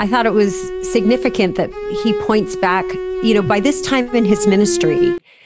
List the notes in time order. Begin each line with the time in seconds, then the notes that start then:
0.03 F#4
1.72 G#4
2.30 F#4
4.07 G#4
4.63 F4